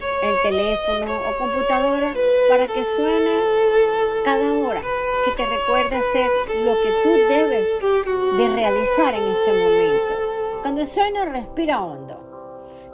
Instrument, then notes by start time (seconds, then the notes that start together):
violin
0.00 C#5
0.51 D#5
1.07 C#5
2.14 B4
2.67 A4
4.82 B4
5.37 C#5
5.92 B4
6.47 A4
7.81 G4
8.06 F#4
8.62 B4
9.14 A4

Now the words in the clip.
el teléfono o computadora para que suene cada hora, que te recuerde hacer lo que tú debes de realizar en ese momento. Cuando suena, respira hondo.